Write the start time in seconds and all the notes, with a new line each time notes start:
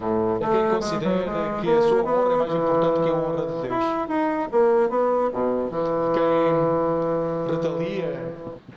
0.00 A2
0.41 A3
0.80 G#3
1.04 F#3
1.25 G#3
1.64 A#3
2.04 B3
2.45 E3
3.68 E4
4.08 D#4
4.51 A#3
4.89 B3
5.32 B2
5.70 E3